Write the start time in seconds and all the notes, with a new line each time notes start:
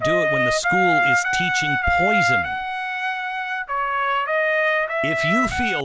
0.00 D#5
0.63 F5
1.23 F#5
1.83 F5
2.43 F#5
3.67 C#5
4.26 D#5
4.88 E5
5.50 F#5